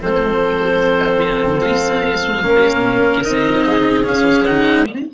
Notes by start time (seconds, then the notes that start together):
0.00 F3 C4 A4 C5
1.61 F5
2.42 A#3 C#4 A#4
3.23 C4 D#4 D#5
3.66 G#4
4.03 C#4 F5
4.44 D#4 F#5